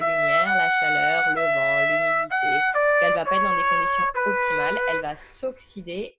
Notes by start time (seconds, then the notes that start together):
0.00 E5
0.45 F#5
1.35 E5
2.30 F#5
2.74 D5
3.25 C#5
4.14 B4